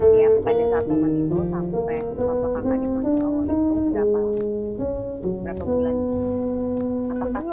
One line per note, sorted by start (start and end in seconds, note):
0.00 0.40 A3
0.45 0.86 A#3
0.86 1.29 D#3
1.29 1.72 F3
1.72 2.16 A#3
2.17 2.61 B3
2.63 3.03 C4
3.03 3.47 D4
3.48 3.92 D#4
3.92 4.78 G#3
4.78 5.22 C#4
5.23 5.65 F#3
5.65 7.39 B3